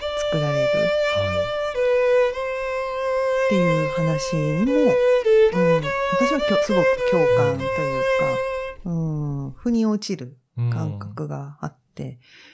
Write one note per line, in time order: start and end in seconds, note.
0.00 1.74 D5
1.74 2.32 B4
2.32 4.65 C5
4.67 5.23 B4
5.23 5.52 A4
5.52 5.81 B4
5.83 6.38 C#5
6.38 6.67 D5
6.68 6.97 C5
6.97 7.55 B4
7.59 8.76 C5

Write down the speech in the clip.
作られるはい。っていう話にも、うん、私はきょすごく共感というか、うん、腑に落ちる感覚があって、